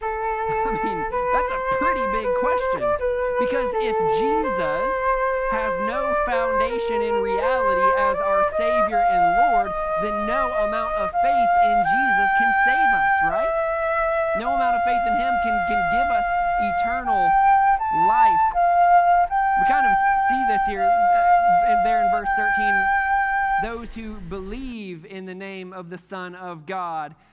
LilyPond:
\new Staff \with { instrumentName = "flute" } { \time 4/4 \tempo 4 = 81 a'4. b'8 c''4 b'8 c''16 d''16 | b'4 a'4 c''2 | d''8 c''8 ais'4 c''4 d''8 dis''8 | f''4 dis''2 f''4 |
g''2 e''4. f''8~ | f''2. g''4 | a''4 f''4 g''2 | f''2 g''2 | }